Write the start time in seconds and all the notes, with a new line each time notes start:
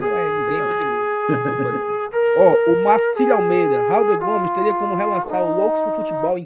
0.00 G#4
2.11 A#4
3.15 G#4
4.20 F4
5.29 D#4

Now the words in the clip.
não é ninguém. de mim. Ó, o Marcílio Almeida, Raul de Gomes teria como relançar o Loucos pro Futebol em